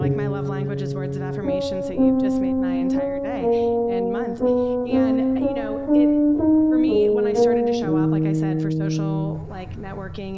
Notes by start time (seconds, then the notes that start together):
0.00 C#3
1.44 C#4
1.97 C4
2.93 C#4
3.40 A#3
4.40 B3
4.91 C4
5.41 C#4
5.87 D4
6.38 D#4
6.88 G#3
7.34 A#3
7.83 D#3